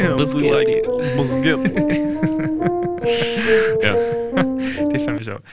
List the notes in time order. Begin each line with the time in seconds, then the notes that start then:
0.00 C4
0.42 A3
0.85 B3
1.28 C4
1.74 D4
2.15 D#4
2.59 F4
3.01 A#3
3.45 A3
3.90 A#3
4.31 C4
4.76 D4